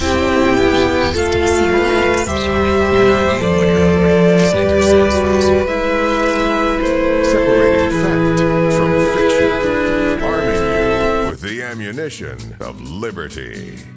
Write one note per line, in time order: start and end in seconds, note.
0.00 0.57 C4
0.00 1.13 E4
0.00 1.13 G4
0.00 1.14 G5
0.57 1.13 B3
1.13 2.26 A3
1.13 2.26 F4
1.13 1.69 A4
1.13 2.26 F5
1.72 2.27 B4
2.26 3.39 G3
2.26 3.37 G4
2.26 4.52 C5
2.26 3.39 E5
3.37 4.53 F3
3.37 4.50 A4
3.37 5.66 D5
4.52 5.65 G3
4.52 5.09 G4
4.52 7.35 B4
5.10 5.67 F#4
5.65 6.78 G#3
5.65 11.30 E4
5.65 6.79 E5
6.81 7.90 A3
6.81 7.90 C5
7.35 7.91 A4
7.90 9.04 E3
7.90 10.18 G#4
7.90 10.17 B4
9.07 9.62 E4
9.62 10.18 D4
10.19 11.30 C4
10.19 11.30 A4
10.19 11.30 E5